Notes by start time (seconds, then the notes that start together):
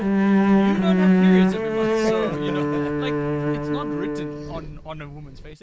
0.00 G3
0.77 F#3
1.52 A3
2.27 D3